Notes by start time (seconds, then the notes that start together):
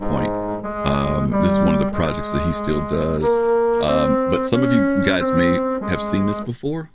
0.00 G#2
0.62 G#3
1.31 G3
1.91 G#3
3.21 A#3
3.85 C4
4.52 C#4
5.19 C4
5.80 G#3